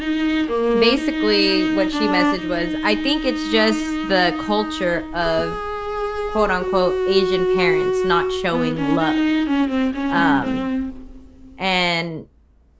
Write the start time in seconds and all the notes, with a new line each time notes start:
0.00 D#4
0.48 A#3
0.97 D#4
1.92 D4
2.36 D#4
5.21 G#4
6.60 F#4
8.52 B3
8.77 C#4
8.99 D#4
9.46 C#4
9.68 C4
9.94 C#4
10.42 C4